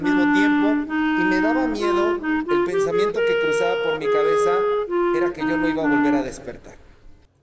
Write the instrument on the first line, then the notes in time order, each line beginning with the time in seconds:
clarinet
0.00 D4
0.86 D#4
1.78 F4
2.19 D#4
2.45 F4
2.70 G4
2.89 G#4
3.13 A#4
4.01 G#4
4.87 F4
5.36 D#4
5.78 D4